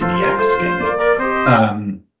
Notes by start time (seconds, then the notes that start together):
0.00 F3 F4 A4 C5
0.18 G3 A#4
0.37 A3 C5
0.58 F3
0.79 A#3 D5
0.98 A#4 D5
1.17 C4 G4 C5 D#5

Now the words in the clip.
to be asking. Um,